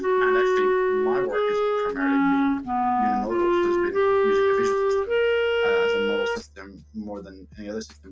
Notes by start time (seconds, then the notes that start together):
0.00 F#4
1.29 G#4
1.94 C#4
2.64 B3
3.27 F4
3.91 G4
5.06 A#4